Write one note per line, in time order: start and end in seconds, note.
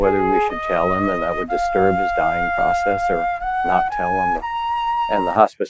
0.02 0.49 G#4
0.49 1.46 D#5
1.48 3.40 F5
3.40 3.89 F#5
3.89 4.38 G#5
4.41 5.36 A#5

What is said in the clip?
whether we should tell him and that would disturb his dying process or not tell him. And the hospice